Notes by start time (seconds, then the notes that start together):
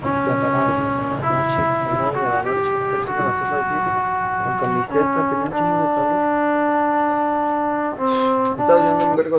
0.03 C#4
1.21 E4
2.14 F#4
2.45 G4
3.06 F#4
4.89 C#4
5.51 D4
7.97 C4
8.57 D4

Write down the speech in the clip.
andaba en la noche, a las 9 de la noche, casi a las 10, con camiseta, tenía un chingo de calor. Estaba yendo un vergo